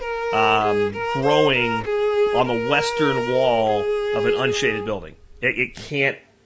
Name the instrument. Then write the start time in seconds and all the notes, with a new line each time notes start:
violin
0.00 A#4
0.62 G#4
0.93 A#4
1.22 C5
1.53 A#4
1.85 G#4
2.44 A#4
3.67 G#4